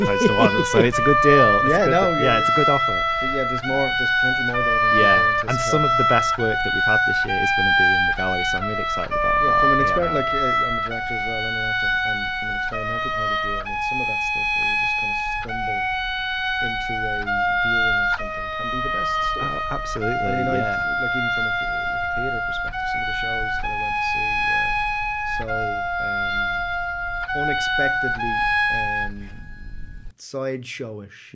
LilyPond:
\new Staff \with { instrumentName = "oboe" } { \time 4/4 \tempo 4 = 66 b'4 d''4 e''2 | fis''4 d''4 e''4 fis''4 | g''4 fis''8 e''8 d''4 e''4 | fis''2 dis''4 gis''4~ |
gis''4 fis''2 f''4 | dis''2 f''2~ | f''4 fis''4 gis''2 | f''2 fis''4 gis''4 | }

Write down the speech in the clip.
opposed to one. So it's a good deal. It's yeah, good, no, yeah, yeah, it's a good offer. Yeah, there's more, there's plenty more there than yeah. And some of the best work that we've had this year is going to be in the gallery. So I'm really excited about that. yeah, that. from an exper- yeah. like uh, I'm a director as well and an actor. And from an experimental point of view, I mean, some of that stuff where you just kind of stumble into a viewing of something can be the best stuff. Uh, absolutely, I mean, yeah. I, like even from a th- like a theater perspective, some of the shows that I went to see were so um, unexpectedly um, sideshowish.